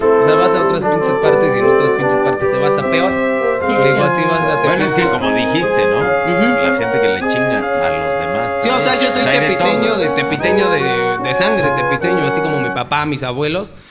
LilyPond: <<
  \new Staff \with { instrumentName = "trumpet" } { \time 4/4 \tempo 4 = 150 a'2 d''2~ | d''2. e''4~ | e''4 f''4 gis''2 | fis''4 gis''2 f''4~ |
f''4 fis''4 gis''4 f''4~ | f''1~ | f''4 fis''4 gis''4 fis''4 | gis''2 fis''2 | }
  \new Staff \with { instrumentName = "horn" } { \time 4/4 e'2 a'4. g'8~ | g'8 fis'8 g'4 b'4 c''4~ | c''2. cis''8 c''8 | ais'4 gis'8 ais'8 c''4 cis''4~ |
cis''2 dis''4 cis''4~ | cis''1~ | cis''2 b'4 ais'4 | cis''4. b'8 ais'2 | }
  \new Staff \with { instrumentName = "trombone" } { \time 4/4 c'2 d'8 c'8 b4 | c'4 d'4 g'2~ | g'4 c'4 f'2 | fis'8 f'8 dis'4 gis'2~ |
gis'4 ais'4 gis'2~ | gis'1~ | gis'4 cis'4 dis'8 f'8 fis'4~ | fis'4 f'4 cis'2 | }
  \new Staff \with { instrumentName = "tuba" } { \time 4/4 a4. g8 fis4 g4 | a4 b4 g4 c'4~ | c'8 ais8 gis8 g8 f4 ais4 | dis'8 cis'8 c'4 gis4 cis'4~ |
cis'8 c'8 ais4 c'4 cis'4~ | cis'1 | b4 ais4 gis4 fis4 | cis'4 cis4 fis2 | }
>>